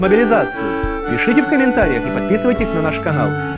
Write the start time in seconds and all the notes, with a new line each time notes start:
0.00 B3 D4 G4 G5
0.51 C#4 E4 A4
1.02 D4 F#5
1.28 C#4
1.52 B3 B4
1.77 A3
2.02 G3 E5
2.53 A3 C#4 A4
3.06 D3 D4 F#5
3.34 C#4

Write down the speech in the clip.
мобилизацию? Пишите в комментариях и подписывайтесь на наш канал.